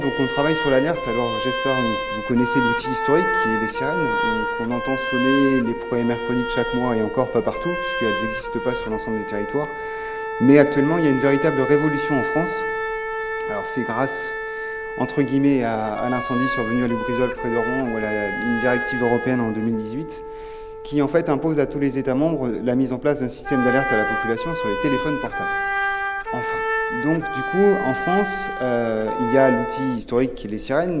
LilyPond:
\new Staff \with { instrumentName = "oboe" } { \time 4/4 \tempo 4 = 64 ais'4 c''4. ais'8 a'4 | ais'4 c''4 ais'2 | c''4 ais'8 a'2~ a'8~ | a'1~ |
a'4 cis''4 b'8 a'8 gis'4~ | gis'4 a'2.~ | a'4 g'4 b'4 g'4 | a'4 g'2 a'4 | }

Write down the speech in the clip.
Donc on travaille sur l'alerte. Alors j'espère que vous connaissez l'outil historique qui est les sirènes, qu'on entend sonner les premiers mercredis de chaque mois et encore pas partout, puisqu'elles n'existent pas sur l'ensemble des territoires. Mais actuellement, il y a une véritable révolution en France. Alors c'est grâce, entre guillemets, à, l'incendie survenu à Lubrizol près de Rouen ou à une directive européenne en 2018 qui en fait impose à tous les États membres la mise en place d'un système d'alerte à la population sur les téléphones portables. Enfin, donc, du coup, en France, euh, il y a l'outil historique qui est les sirènes,